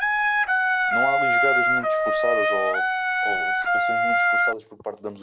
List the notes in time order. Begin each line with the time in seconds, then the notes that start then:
0.00 G#5
0.47 F#5
0.91 F5
1.82 D#5
2.74 F#5
3.65 F5